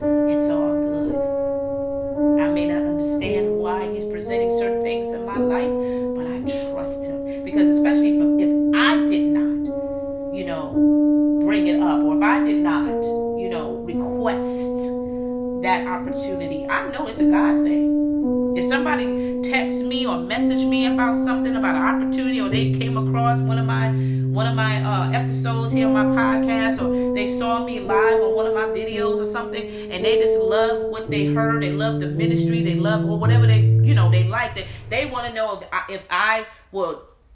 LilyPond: \new Staff \with { instrumentName = "tuba" } { \time 4/4 \tempo 4 = 56 d'4 cis'4 d'4 gis4 | ais4 b4 cis'4 d'4~ | d'4 cis'4 d'2 | ais4 b2 cis'4 |
d'4 b2 c'4~ | c'4 c2. | c'4 b4 a4 gis4 | a4 d4 e4 a,4 | }